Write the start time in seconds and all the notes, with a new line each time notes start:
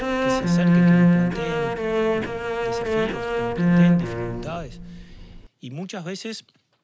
0.00 C4
0.42 F3
1.33 A#3
1.77 A3
2.25 A#3
2.85 A3
3.12 A#3
3.56 F3
4.02 A#2